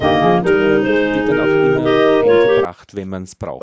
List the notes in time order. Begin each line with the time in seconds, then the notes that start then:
0.00 D#3 A#3 G4 D#5
0.20 F3 G#4
0.42 G3 D#4 A#4
0.82 G#3 G#4 C5
1.27 D#3 A#4
1.41 G4
1.74 D#4
1.80 G4 A#4 D#5
2.22 A#3 F4 C#5
2.46 G4